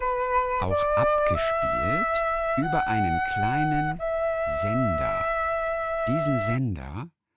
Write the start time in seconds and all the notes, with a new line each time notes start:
0.00 B4
0.69 D5
1.34 E5
2.62 F#5
3.98 E5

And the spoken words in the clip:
auch abgespielt über einen kleinen Sender. Diesen Sender